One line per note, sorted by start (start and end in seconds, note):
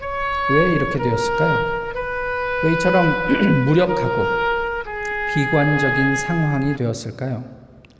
0.00 0.97 C#5
0.98 1.94 A#4
1.94 3.87 B4
3.87 4.84 A#4
4.85 6.78 G#4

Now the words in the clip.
왜 이렇게 되었을까요? 왜 이처럼 무력하고 비관적인 상황이 되었을까요?